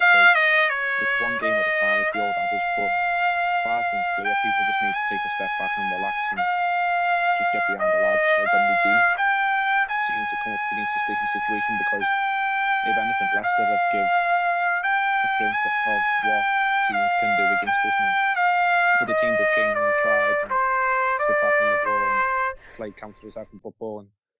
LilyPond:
\new Staff \with { instrumentName = "trumpet" } { \time 4/4 \tempo 4 = 85 f''8 dis''8 cis''4 dis''4 f''4~ | f''2 g''4 gis''4~ | gis''4 f''2 dis''4 | f''4 g''4 gis''2~ |
gis''4 g''2 f''4~ | f''4 g''4 gis''4 g''4 | f''4 g''4 f''4 dis''4 | d''4 c''4 d''4 c''4 | }